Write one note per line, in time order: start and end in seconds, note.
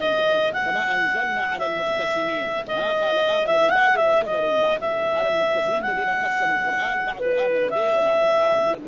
0.00 0.52 D#5
0.52 1.58 F#5
1.59 2.65 E5
2.67 3.46 D#5
3.47 3.70 E5
3.70 3.96 F#5
3.96 4.23 E5
4.25 4.78 D#5
4.80 5.81 E5
5.81 7.14 F#5
7.18 7.70 B4
7.70 8.75 E5